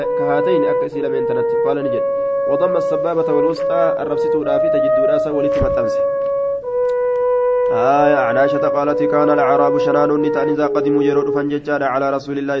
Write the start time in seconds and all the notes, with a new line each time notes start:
0.00 B4
0.91 A#4
1.78 C#5
3.12 B4
3.55 C#5
3.99 A#4
4.42 D#5
5.31 C#5
6.63 B4
7.93 C#5
8.82 B4
10.14 A#4
10.60 G#4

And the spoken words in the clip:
كهاتين أكسي من تنت. قال نجد. وضم السبابة والوسطى الربسة رافي تجد راسا ولتمت أمسح آية عن عائشة قالت كان الأعراب شنان نتان إذا قدموا يرود فنججار على رسول الله